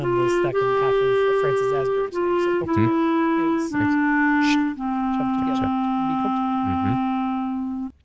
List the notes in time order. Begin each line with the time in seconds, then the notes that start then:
0.00 F4
0.51 G4
2.11 F4
2.64 E4
3.69 D4
4.76 C4